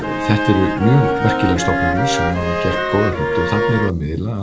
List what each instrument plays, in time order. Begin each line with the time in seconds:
0.00 bassoon G#3, cello D#4, oboe C5, flute G#5
0.78 bassoon A#3, cello C#4, oboe A#4, flute F#5
1.18 bassoon C4, cello D#4
1.56 bassoon C#4, cello F4, oboe G#4, flute F5
1.96 cello G4, oboe A#4
2.33 bassoon G#3, cello G#4, oboe C5, flute D#5
2.76 cello F#4
3.12 bassoon A#3, cello F4, oboe A#4, flute C#5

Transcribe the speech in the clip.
þetta eru mjög verkilega stofnarnir sem hafa gert góða hluti og þannig eru að miðla